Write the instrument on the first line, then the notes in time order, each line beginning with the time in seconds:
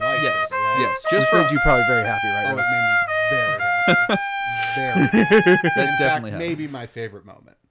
trumpet
0.00 D#5
0.51 C5
1.04 D#5
1.54 F5
2.04 G5
2.56 F5
3.07 D#5
3.59 F5
4.10 G5
5.11 G#5
5.65 G5